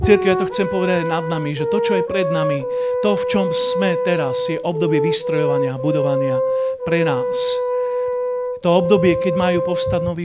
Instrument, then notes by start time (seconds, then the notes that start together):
horn
0.01 F#4
0.49 B4
1.56 A#4
2.07 C#5
2.60 B4
4.71 A4
5.19 B4
5.75 C5
6.78 B4
8.62 C5